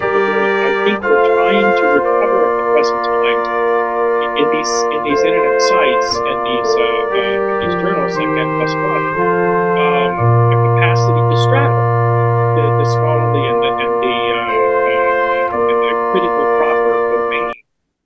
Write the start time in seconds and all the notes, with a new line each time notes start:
0.00 G3 G4 A#4 D5
1.01 A3 F4 C5 F5
2.01 A#3 D5
2.55 A#4
5.08 A3 C5
6.09 A#3 A#4 D5
6.62 A3
7.10 G3 G4
7.62 F3
8.13 D#3 C5
9.12 F3 F4 A4
10.16 A#2 A#4 D5
13.47 A#3
14.47 A3 C5
15.51 A#3 A#4 D5